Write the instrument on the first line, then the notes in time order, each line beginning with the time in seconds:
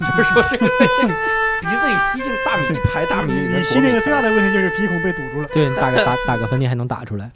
oboe
0.00 F#4
0.59 B4
1.07 A4
1.63 G4
2.18 C5
2.73 B4
3.27 A4
5.49 B4